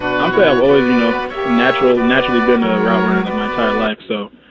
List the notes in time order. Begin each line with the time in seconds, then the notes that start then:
0.00 B2 D4 F#4 B4
0.30 E4 C#5
0.62 B3 F#4 B4 D5
1.29 A#3 G4 C#5 E5
1.95 B3 F#4 B4 D5
2.60 F#3 A#4 C#5
3.25 B3 B4 D5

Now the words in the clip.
I'll say I've always you know natural naturally been a route runner like my entire life, so